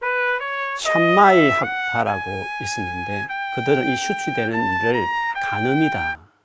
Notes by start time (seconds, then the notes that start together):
0.01 B4
0.39 C#5
0.84 D#5
1.23 E5
1.63 F#5
2.05 G#5
3.28 G5
4.52 A5
4.93 A#5
5.34 G5